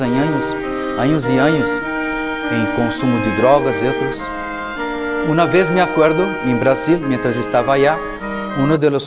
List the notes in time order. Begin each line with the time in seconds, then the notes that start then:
0.00 D#4 G4 A#4
0.61 C4 D#5
1.21 A#3 D4 A#4 F5
1.79 D#4 G5
2.41 D4
2.96 C4 C5 G#5
3.56 A#3 G4 G5
4.15 G#3 C5 F5
4.75 A#3 D4 A#4
5.36 D#3 D#4 G5
7.00 G#3 G#4 C5
7.60 C#5
8.19 G3 A#4 D#5
8.50 C5